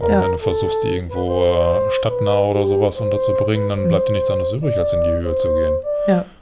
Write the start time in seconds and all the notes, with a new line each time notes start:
0.00 A#4
0.40 A4
1.09 B4
1.26 C5
2.08 B4
2.50 G4
2.94 C5
3.52 B4
3.75 C5
4.61 D5
5.23 C5
5.83 D5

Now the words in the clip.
Und Ja. wenn du versuchst, die irgendwo äh, stadtnah oder sowas unterzubringen, dann Mhm. bleibt dir nichts anderes übrig, als in die Höhe zu gehen. Ja.